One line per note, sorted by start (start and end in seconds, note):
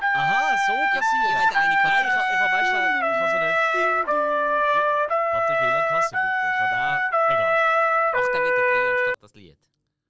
0.00 1.00 G5
1.00 1.51 A5
1.53 2.04 G5
2.04 3.01 F#5
3.01 4.03 E5
4.06 5.08 D5
5.09 6.11 E5
6.12 7.11 F#5
7.11 8.13 E5
8.13 9.14 B4